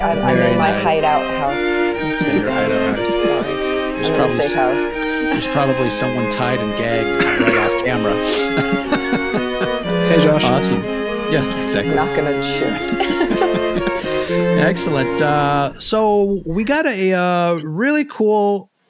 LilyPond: <<
  \new Staff \with { instrumentName = "violin" } { \time 4/4 \tempo 4 = 122 d''2 dis''4 f''4 | g''4 f''8 dis''8 d''4 dis''4 | gis''2 g''4 gis''4~ | gis''4 dis''4 f''4 cis''4 |
dis''4 f''4 fis''4 dis''4 | d''4 dis''2. | f''2. dis''4 | cis''8 dis''8 c''4 ais'2 | }
  \new Staff \with { instrumentName = "violin" } { \time 4/4 b'2 c''4 ais'4~ | ais'4 c''4 ais'8 gis'8 g'4 | gis'4 ais'2 c''4~ | c''2 gis'4 ais'4 |
gis'2 fis'2 | b'4 ais'4 gis'2~ | gis'2~ gis'8 ais'8 c''4 | ais'8 c''8 a'4 f'2 | }
  \new Staff \with { instrumentName = "viola" } { \time 4/4 g'2. f'4 | dis'8 d'8 c'4 f'4 dis'4~ | dis'4 f'4 dis'2~ | dis'2 f'2 |
dis'4 cis'2 b8 ais8 | gis4 dis'8 cis'8 c'8 ais8 c'4 | cis'4. dis'8 f'2~ | f'8 fis'8 f'8 dis'8 cis'2 | }
  \new Staff \with { instrumentName = "cello" } { \time 4/4 g2 c'4 d'4 | dis'4 a4 ais4 c'4~ | c'4 d'4 dis'4 c'4 | gis2 cis'4 ais4 |
c'4 cis'4 ais4 b4 | f4 fis4 gis2 | cis2 cis'4 a4 | ais8 dis8 f4 ais,2 | }
>>